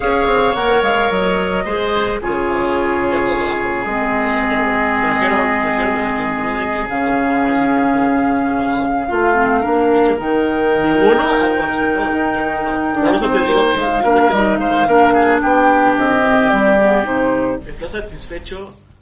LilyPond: <<
  \new Staff \with { instrumentName = "flute" } { \time 4/4 \tempo 4 = 109 f''4 fis''8 f''8 dis''2 | cis''2. dis''4~ | dis''1~ | dis''8 f''2.~ f''8~ |
f''2~ f''8 g''4.~ | g''1~ | g''4 f''4 dis''8 f''4. | g''4 dis''4 d''4 c''4 | }
  \new Staff \with { instrumentName = "oboe" } { \time 4/4 cis''2. c''4 | gis'1~ | gis'1~ | gis'1~ |
gis'8 f'4 ais'2~ ais'8~ | ais'1 | c''4. ais'4 c''8 ais'8 gis'8 | g'1 | }
  \new Staff \with { instrumentName = "clarinet" } { \time 4/4 gis'4 ais'2 gis'4 | f'2. c'4~ | c'1~ | c'8 cis'2.~ cis'8~ |
cis'8 f'8 c'8 d'4 dis'4.~ | dis'1~ | dis'4. d'8 dis'4 d'4~ | d'4. c'4 b8 dis'4 | }
  \new Staff \with { instrumentName = "bassoon" } { \time 4/4 cis'8 c'8 ais8 gis8 fis4 gis4 | cis2. gis4~ | gis1~ | gis8 cis2.~ cis8~ |
cis8 a4 ais4 dis4.~ | dis2 dis'4. d'8 | c'8 ais8 gis8 ais8 g8 gis8 ais4 | b4 c'4 g4 c4 | }
>>